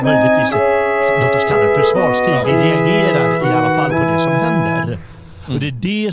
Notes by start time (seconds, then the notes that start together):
0.00 C4 D#4 D#5 G#5
0.48 C#4 G#4 C#5 E5
1.46 G#3 B4
1.75 A3
1.94 B3 F#4 D#5
2.43 E3 G#4 E5
3.40 D#3 F#4 F#5
3.90 E3 E4 G#5